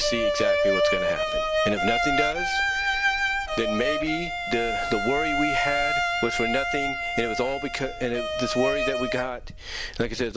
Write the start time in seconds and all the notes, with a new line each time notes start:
0.00 D5
1.15 D#5
1.76 F5
2.34 G5
3.47 D#5
4.06 F5
8.13 D#5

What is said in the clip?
see exactly what's going to happen. And if nothing does, then maybe the the worry we had was for nothing, and it was all because and it, this worry that we got, like I said, it's